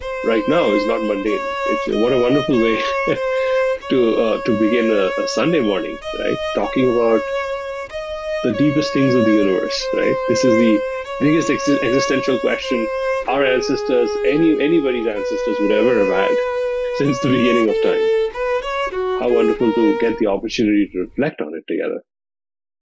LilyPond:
\new Staff \with { instrumentName = "violin" } { \time 4/4 \tempo 4 = 95 c''2 cis''4 dis''4 | cis''4 c''4 cis''2~ | cis''4. dis''4 cis''4.~ | cis''8 dis''4 cis''2 c''8~ |
c''4. cis''2~ cis''8 | c''4 gis'2. | b'2. cis''4 | a'4 b'8 cis''8 fis'8 gis'8 ais'4 | }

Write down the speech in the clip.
right now is not mundane. It's what a wonderful way to uh, to begin a, a, Sunday morning, right? Talking about the deepest things of the universe, right? This is the biggest ex- existential question our ancestors, any anybody's ancestors, would ever have had since the beginning of time. How wonderful to get the opportunity to reflect on it together.